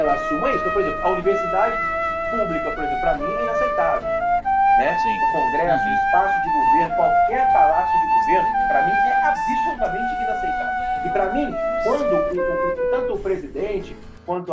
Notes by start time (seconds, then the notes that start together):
0.01 D#5
1.23 E5
2.76 F#5
3.18 D5
4.02 E5
4.20 F5
4.44 G5
4.82 A5
5.66 G5
6.45 A5
6.89 F5
7.30 G5
7.71 A5
8.52 G5
9.35 A5
9.76 F#5
11.50 E5
11.91 D5
12.35 C5
12.75 B4